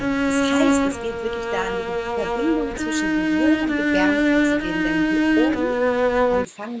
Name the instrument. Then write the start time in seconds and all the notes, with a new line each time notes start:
cello
0.00 C#4
0.91 A#3
2.77 D#4
3.68 D4
4.60 D#4
5.53 B3